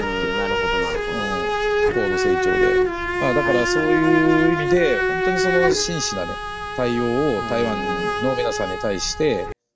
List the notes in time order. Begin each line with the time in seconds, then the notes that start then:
0.00 A#4
0.95 G#4
1.90 F#4
2.86 F4
4.76 F#4
5.71 G#4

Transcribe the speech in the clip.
なるほど、なるほど。高度成長で。まあ、だからそういう意味で、本当にその真摯なね、対応を台湾の皆さんに対して、